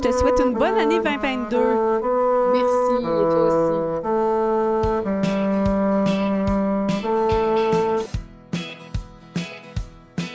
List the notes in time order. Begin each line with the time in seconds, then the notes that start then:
0.00 B3
0.54 A3
1.03 G#3
1.52 A3
2.01 B3
3.02 E3
4.03 A3
5.03 G3
7.02 A3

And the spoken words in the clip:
te souhaite une bonne année 2022. Merci, et toi aussi.